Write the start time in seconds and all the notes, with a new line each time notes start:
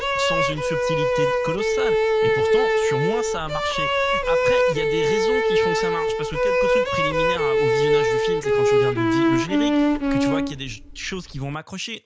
0.00 C#5
0.56 B4
1.57 A4
3.48 D5
3.72 C#5
4.23 B4
4.74 A4
6.33 B4
6.85 C#5
7.11 B4
7.37 A4
8.43 G#4
8.95 E4
9.48 D4
9.99 C#4